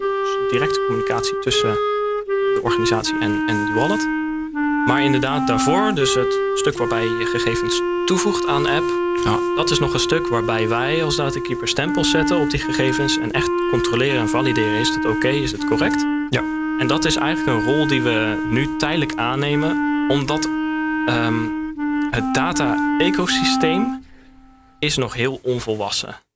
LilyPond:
\new Staff \with { instrumentName = "clarinet" } { \time 4/4 \tempo 4 = 80 g'2 gis'4 g'8 f'8 | dis'2 d'4 c'4 | g'4 f'2.~ | f'2.~ f'8. d'16~ |
d'8. dis'4 f'4 dis'4~ dis'16~ | dis'8. d'4 dis'2~ dis'16~ | dis'2 d'4 dis'4~ | dis'4 d'8 c'8 d'4 c'4 | }